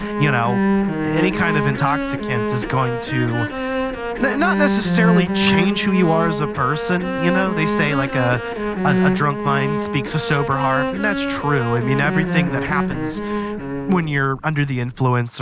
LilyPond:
\new Staff \with { instrumentName = "cello" } { \time 4/4 \tempo 4 = 137 gis4 g4 dis4 gis4 | cis'4 gis4 ais4 dis'8 d'8 | c'4 ais8 gis8 g4 f4 | g4 gis2 ais4 |
c'4 gis4 cis'8 c'8 ais8 gis8 | fis4 gis2 ais4 | c'4 cis'4 ais4 gis8 fis8 | f8 cis8 fis8 dis8 gis4 cis4 | }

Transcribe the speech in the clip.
you know any kind of intoxicant is going to n- not necessarily change who you are as a person. You know, they say like a, a a drunk mind speaks a sober heart, and that's true. I mean, everything that happens when you're under the influence